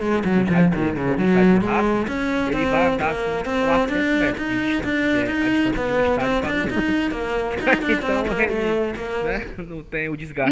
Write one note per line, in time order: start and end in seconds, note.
0.00 0.23 G#3
0.24 0.47 F#3
0.49 0.72 F3
0.74 0.96 D#3
0.96 1.17 C#3
1.17 1.61 F#3
1.61 2.06 G#3
2.07 2.52 C#4
2.52 2.98 C4
3.01 3.45 A#3
3.45 3.88 C4
3.88 4.34 D4
4.37 4.83 D#4
4.83 5.26 D4
5.26 5.72 D#4
5.76 6.20 B3
6.20 6.43 C4
6.45 6.68 D4
6.70 7.11 D#4
7.11 7.56 A#3
7.61 7.82 D#4
7.82 8.02 D4
8.02 8.24 C4
8.27 8.48 A#3
8.48 8.94 A3
8.95 9.41 A#3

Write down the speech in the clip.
no estádio dele ou no estádio do Racing, ele vai andar assim 400 metros de distância, que é a distância de um estádio para o outro. então ele né, não tem o desgaste.